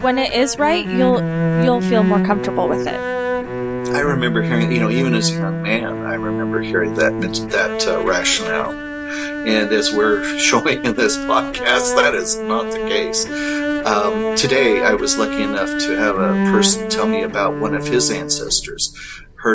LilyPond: \new Staff \with { instrumentName = "cello" } { \time 4/4 \tempo 4 = 104 b8 ais8 gis8 fis8 e4 fis4 | b,4 b4 b,4 e4~ | e2 a,2~ | a,4 a4 cis'8 a8 d'4~ |
d'2. cis'4 | b4 a2 d'4 | a4 b4 cis'4 d'4 | g4 a4 d2 | }